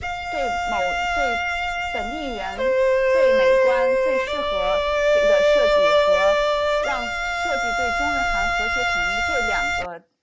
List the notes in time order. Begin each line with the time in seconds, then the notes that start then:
0.02 F5
2.58 C5
4.27 D5
6.83 F5